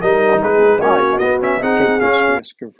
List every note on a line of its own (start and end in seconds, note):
0.00 0.42 G3
0.00 0.80 D#4
0.00 0.40 A#4
0.00 0.41 D#5
0.40 0.79 G#3
0.40 0.79 G#4
0.40 0.80 B4
0.79 1.19 A#3
0.79 1.20 C#4
0.79 1.59 F#4
0.79 1.18 C#5
1.18 1.40 B3
1.18 1.62 B3
1.18 1.38 D#5
1.40 1.60 C#4
1.40 1.62 E5
1.59 2.01 C4
1.59 2.00 D#4
1.59 2.39 G#4
1.59 2.00 F#5
2.00 2.39 C#4
2.00 2.39 F5